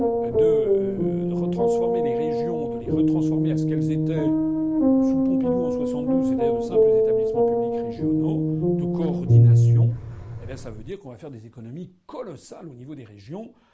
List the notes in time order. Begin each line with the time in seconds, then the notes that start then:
0.00 A#3
0.33 A3
0.65 G3
0.98 F3
1.56 A#3
2.88 D#3
4.16 D#4
4.80 C4
5.43 B3
6.06 C4
6.38 A#3
6.72 A3
7.34 A#3
7.98 D#3
8.61 F3
9.28 A#2